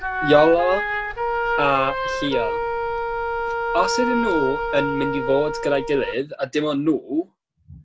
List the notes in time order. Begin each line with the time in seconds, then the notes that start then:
0.00 F#4
0.56 G#4
1.16 A#4
1.73 C5
2.30 A#4